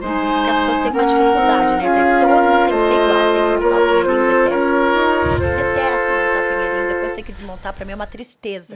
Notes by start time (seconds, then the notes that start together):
0.00 G#3 D#4 C5 G#5
0.90 A#3 C#4 A#4 F#5
1.35 C4 D#4
1.80 C#4 F4 G#4 F5
2.26 A#4
2.69 A3 C5 D#5
3.60 A#3 A#4 C#5
4.04 C4 A4 C5
4.48 C#4 A#4 C#5
4.93 D#4
5.38 F4 A4 C5